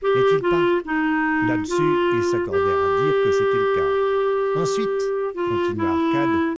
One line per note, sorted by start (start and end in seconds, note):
0.02 0.40 G4
0.40 0.81 F4
0.84 1.67 D#4
1.67 2.49 F4
2.49 5.34 G4
5.34 5.75 F4
5.75 6.56 E4